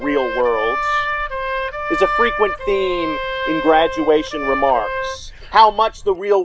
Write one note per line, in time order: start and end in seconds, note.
0.00 0.43 C5
0.44 1.30 D5
1.30 1.72 C5
1.72 2.57 D5
2.59 4.30 C5
4.30 4.73 D5
4.73 5.15 C5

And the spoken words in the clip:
real world, is a frequent theme in graduation remarks. How much the real